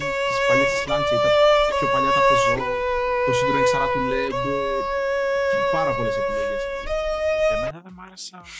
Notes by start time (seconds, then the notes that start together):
0.00 C#5
0.88 D5
1.71 C#5
2.58 B4
4.30 C#5
6.86 D#5